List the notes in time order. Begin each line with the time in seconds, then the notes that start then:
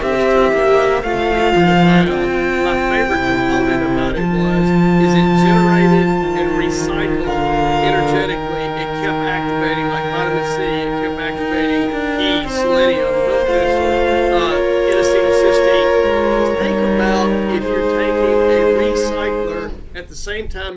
0.00 C4 G4 C5 E5
0.52 A#3
1.02 A3 F4 F5
1.55 F3
2.06 C4 G5
3.09 C3 E4
4.14 F3 F4 A5
6.20 D#3
7.23 D3 A#4 F5
8.26 D#3 D#4 G5
11.37 D#4
11.92 D4
12.44 C4 C5
12.95 A#3
13.46 A3 F4 F5
14.48 A#3 A#4 C#5
16.02 G#3
16.59 G3 D#4
17.59 G#3 G#4 C5